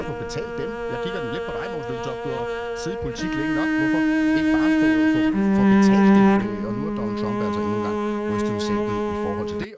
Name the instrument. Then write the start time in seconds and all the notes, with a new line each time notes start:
cello
0.00 A#3
3.18 D#4
5.33 G3
6.40 G#3